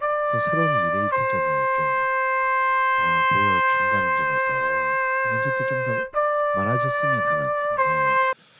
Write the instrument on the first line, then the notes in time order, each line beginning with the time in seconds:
trumpet
0.00 D5
1.11 C5
6.14 D5
7.78 C5